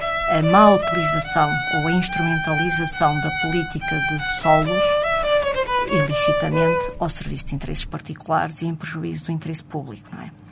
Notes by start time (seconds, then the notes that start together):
0.00 E5
0.42 D5
0.82 E5
1.24 F#5
2.08 G5
2.91 F#5
3.80 G5
4.18 F#5
4.43 E5
4.65 D5
5.03 E5
5.23 D5
5.43 C#5
5.54 C5
5.66 B4
5.88 C#5
6.09 D5
6.51 B4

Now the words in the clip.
a má utilização ou a instrumentalização da política de solos ilicitamente ao serviço de interesses particulares e em prejuízo do interesse público, não é?